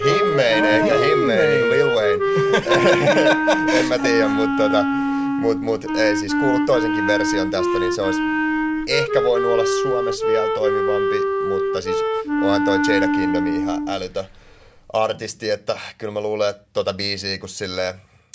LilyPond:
\new Staff \with { instrumentName = "clarinet" } { \time 4/4 \tempo 4 = 137 gis'4 dis'4 gis'4 ais'4~ | ais'8 gis'8 g'4 f'4 dis'4~ | dis'4 cis'2.~ | cis'4~ cis'16 dis'4 d'4 dis'8.~ |
dis'4~ dis'16 f'4 dis'4.~ dis'16~ | dis'16 ais'8 gis'8 g'2 a'8.~ | a'16 g'2~ g'8. a'4 | d'1 | }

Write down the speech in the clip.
Himmein, Ai, ehkä himmein. niin kuin Lil Wayne. en mä tiedä, mutta tota, mut, mut, ei siis kuullut toisenkin version tästä, niin se olisi ehkä voinut olla Suomessa vielä toimivampi, mutta siis onhan toi Jada Kingdom ihan älytön artisti, että kyllä mä luulen, että tota biisiä kun silleen